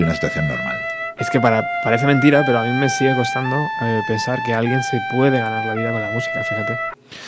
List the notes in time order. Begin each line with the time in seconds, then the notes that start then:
0.00 E5
1.17 F5
2.32 G5
3.43 A5
4.64 G5
5.76 E5